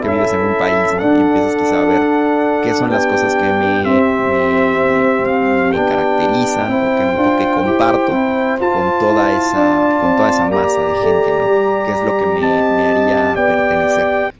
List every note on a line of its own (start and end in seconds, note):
0.00 0.98 C#4
0.00 0.95 E4
0.00 2.87 A4
0.07 0.98 E5
0.98 3.83 D4
0.98 2.86 D4
0.98 2.89 F#5
2.86 3.81 B3
2.86 6.69 G4
2.86 3.84 G5
3.83 5.73 C4
3.83 5.74 C4
3.83 5.25 E5
5.25 5.72 F5
5.72 6.66 B3
5.72 6.68 D4
5.72 8.58 G5
6.66 7.13 C4
6.66 7.15 E4
6.66 9.54 C5
7.15 7.64 D4
7.15 7.63 F4
7.64 8.11 E4
7.64 8.12 G4
8.11 8.58 C4
8.11 8.59 E4
8.60 9.06 F4
8.60 10.50 F4
8.60 10.51 A5
9.06 9.53 E4
9.53 10.01 D4
9.53 12.39 D5
10.01 10.49 C4
10.49 10.96 A#3
10.49 14.30 G4
10.49 12.41 A#5
11.01 11.44 A3
11.44 12.39 G3
12.39 13.35 C4
12.39 13.35 D#5
12.39 13.35 A5
13.35 14.30 B3
13.35 14.30 D5
13.35 14.30 G5